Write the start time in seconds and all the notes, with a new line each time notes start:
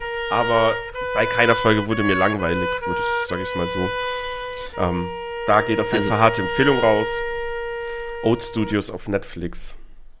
0.00 A#4
0.94 B4
1.89 C#5
2.38 B4
2.81 A#4
3.27 B4
4.72 A#4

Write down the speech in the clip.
aber bei keiner Folge wurde mir langweilig, würde ich, sage ich mal so. Ähm, da geht auf jeden also, Fall harte Empfehlung raus. Old Studios auf Netflix.